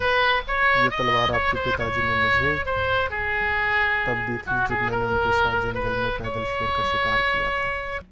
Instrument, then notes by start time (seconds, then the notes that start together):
oboe
0.00 B4
0.47 C#5
0.90 D#5
1.32 C#5
1.55 C5
1.79 C#5
2.65 C5
3.10 G#4
4.46 F#4
4.69 G#4
4.91 A#4
5.74 B4
6.23 C#5